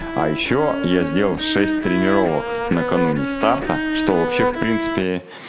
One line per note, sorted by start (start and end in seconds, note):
0.00 0.43 E4
0.47 1.37 C#4
1.37 1.82 D#4
1.82 2.26 E4
2.26 2.72 A#3
2.73 3.16 B3
3.16 3.62 C#4
3.65 4.10 D#4
4.10 4.54 B3
4.54 4.99 E4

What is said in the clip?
А еще я сделал 6 тренировок накануне старта, что вообще, в принципе,